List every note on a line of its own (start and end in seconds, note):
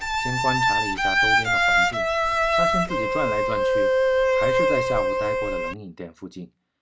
0.00 0.95 A5
0.97 1.44 G5
1.44 1.92 F5
1.92 2.87 E5
2.88 5.74 C5